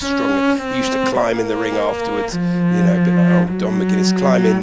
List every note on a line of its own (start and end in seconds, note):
0.01 0.57 C#4
0.57 1.15 C4
1.15 2.31 A#3
2.32 3.47 F3
3.48 4.62 F#3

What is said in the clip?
strongly. He used to climb in the ring afterwards, you know, a bit like old Don McGuinness, climb in